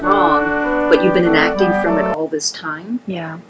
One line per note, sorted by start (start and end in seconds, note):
0.00 0.62 D3
0.00 1.22 D4
0.00 0.93 F#4
0.00 2.14 D5
0.62 1.23 B3
0.94 1.23 G4
1.23 1.54 A3
1.23 1.54 C4
1.23 1.54 F#4
1.54 1.84 G3
1.54 1.84 B3
1.54 1.86 G4
1.84 2.14 F#3
1.84 2.14 A3
1.84 2.14 A4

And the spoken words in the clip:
wrong, but you've been enacting from it all this time, Yeah.